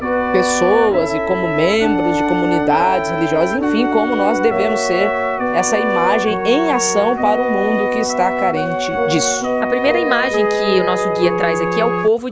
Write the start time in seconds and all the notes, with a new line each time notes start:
0.00 B3 F#4 B4 D5
0.89 C#4 E4 A4 E5
1.79 D4 F#5
2.69 C#4 E4 G5
3.58 D4 F#4 F#5
4.05 B4
4.49 A#3 C#5 E5
5.38 B3 B4 D5
6.25 F#3 A#4 C#5
7.17 B3 B4 D#5
8.08 E5
8.50 C#5 F#5
8.95 A#3
9.40 B3 B4 D#5
9.87 A#3
10.29 G#3 G#4
10.75 F#3
11.21 F3 C#5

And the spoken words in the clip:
pessoas e como membros de comunidades religiosas, enfim, como nós devemos ser essa imagem em ação para um mundo que está carente disso. A primeira imagem que o nosso guia traz aqui é o povo